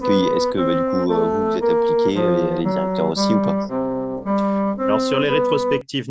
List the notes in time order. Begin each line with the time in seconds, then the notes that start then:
0.00 B3
0.56 C4
1.08 A3
1.60 A#3
2.14 F3
2.63 F#3
3.14 G3
3.67 C3
4.25 G3
4.76 C4
5.27 B3